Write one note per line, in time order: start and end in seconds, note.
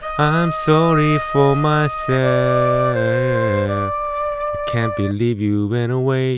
0.01 2.20 D#5
2.21 2.94 D5
2.94 3.67 C5
3.67 5.11 D5